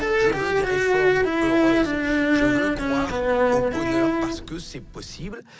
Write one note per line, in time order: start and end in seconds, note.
0.00 0.31 A4
0.32 0.63 G4
0.63 1.24 F#4
1.24 1.84 E4
1.84 2.77 D4
2.78 3.08 C#4
3.10 3.72 B3
3.72 4.34 E4